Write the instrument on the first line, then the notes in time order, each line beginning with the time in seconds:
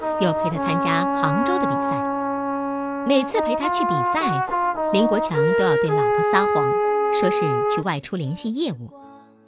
trombone
0.00 D#4
0.53 C#4
3.34 D#4
3.61 F4
4.21 F#4
4.50 F4
4.75 D#4
5.33 A#4
5.88 G#4